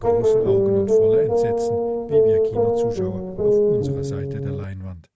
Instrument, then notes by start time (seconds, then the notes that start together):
tuba
0.03 A#3
0.22 A3
0.45 G3
0.87 A3
1.28 A#3
2.09 A3
2.55 A#3
2.95 F#3
3.37 G#3
3.79 C#3